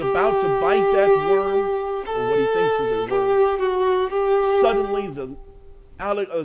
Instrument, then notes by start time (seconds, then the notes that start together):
violin
0.00 G4
2.06 A4
3.09 G4
3.59 F#4
4.10 G4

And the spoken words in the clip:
about to bite that worm, or what he thinks is a worm, suddenly the, uh,